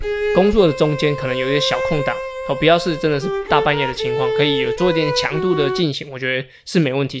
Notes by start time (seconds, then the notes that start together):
0.01 G#4
0.56 C5
3.19 G4
3.47 A4
3.68 A#4
3.98 A4
4.77 B4
5.31 F#4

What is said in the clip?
工作的中间可能有一些小空档，哦不要是真的是大半夜的情况，可以有做一点强度的进行，我觉得是没问题。